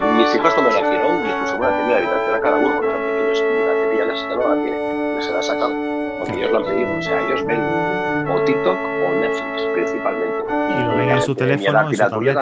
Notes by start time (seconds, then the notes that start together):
0.00 D4 F#4 A4 D5
0.39 C#4 E4 E5
0.79 D4 F#5
1.21 C#4
1.59 B3 D4 B4 G5
2.01 C#4 E4 A4
2.41 D4 F#5
2.79 A3 C#4 E5
4.40 D4 F#5
6.03 C#4
6.25 B3 B4
6.42 A3
6.64 G3 E5
6.87 E3
7.04 A3 C#4 A4
7.43 D3 D4 F#5
7.65 E3
7.88 F#3
8.06 D3
8.23 A3 C#4 E5
10.47 D4 F#5
10.67 C#4
10.88 B3 G#4 E5
11.05 D5